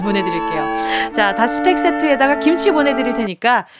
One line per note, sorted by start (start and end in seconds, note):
0.00 1.12 A3
0.00 1.10 E4
0.00 1.10 C#5
0.00 0.55 A5
0.55 1.09 G5
1.10 2.19 D4
1.10 2.20 D4
1.10 2.73 A4
1.10 2.21 F5
2.20 3.27 A3
2.20 3.27 C#4
2.20 3.27 E5
2.76 3.27 G4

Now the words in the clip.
보내드릴게요. 자, 다시팩 세트에다가 김치 보내드릴 테니까